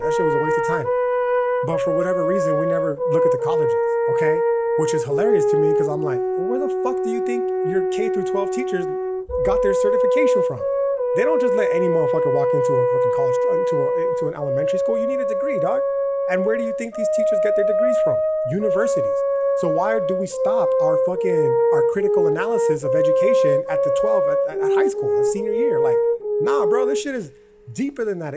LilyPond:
\new Staff \with { instrumentName = "horn" } { \time 4/4 \tempo 4 = 71 ais'4 b'4 cis''4. b'8 | ais'2 gis'4 fis'4~ | fis'2. b'4~ | b'8 cis''8 b'2.~ |
b'4 cis''2. | dis''2 cis''2 | c''4 ais'4 gis'8 ais'8 c''4 | cis''4 g'8 gis'8 ais'4 gis'4 | }